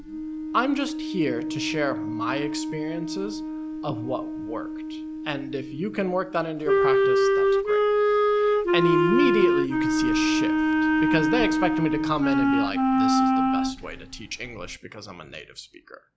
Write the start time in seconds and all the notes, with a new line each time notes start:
0.00 D#4
6.65 G4
7.64 G#4
8.64 F4
9.67 D#4
12.18 C#4
12.73 C4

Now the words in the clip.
I'm just here to share my experiences of what worked. And if you can work that into your practice, that's great. And immediately you could see a shift because they expected me to come in and be like, this is the best way to teach English because I'm a native speaker.